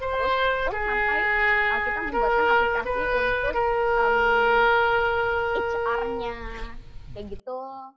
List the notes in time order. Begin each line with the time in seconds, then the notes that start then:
0.00 C5
0.72 G#4
2.12 A#4
2.85 B4
3.53 A#4